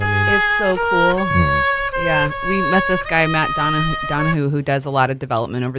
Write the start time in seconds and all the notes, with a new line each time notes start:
0.00 G#4
0.75 A#4
1.16 C#5
1.92 C5
2.29 C#5
3.04 D#5
4.17 C#5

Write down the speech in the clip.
I mean, It's so cool. Yeah, we met this guy Matt Donahue, Donahue, who does a lot of development over